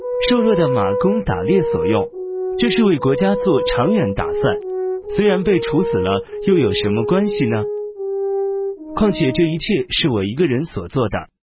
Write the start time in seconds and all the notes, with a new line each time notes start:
0.00 B4
1.26 A#4
2.12 F#4
2.96 B4
4.17 G#4
4.59 F#4
5.03 G#4
5.41 A#4
6.28 G#4
7.95 G4
8.76 D#4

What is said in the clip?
瘦弱的马弓打猎所用，这是为国家做长远打算。虽然被处死了，又有什么关系呢？况且这一切是我一个人所做的，